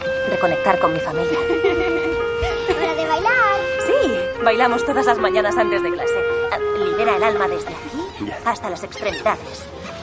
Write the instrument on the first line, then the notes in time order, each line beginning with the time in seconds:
clarinet
0.00 C5
1.11 A#4
3.25 C5
4.37 A#4
4.90 G#4
5.16 F#4
5.46 F4
5.98 A#4
6.56 G#4